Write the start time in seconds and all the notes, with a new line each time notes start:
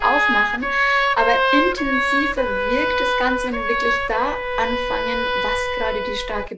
0.00 G#4
0.61 C#5
1.16 C5
1.76 C#5
2.36 B4
3.52 C#5
4.11 B4